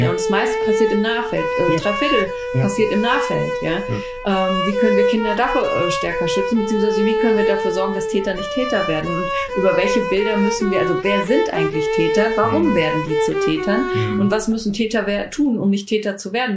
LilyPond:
\new Staff \with { instrumentName = "violin" } { \time 4/4 \tempo 4 = 133 a'2. b'4 | cis''4 b'2.~ | b'4. cis''4 b'4 ais'8 | b'8 cis''4 b'4 a'4.~ |
a'2~ a'8 d''4. | cis''4 b'4. ais'4 fis'8~ | fis'8 b'8 a'8 g'8 a'2 | b'4 a'8 g'8 fis'2 | }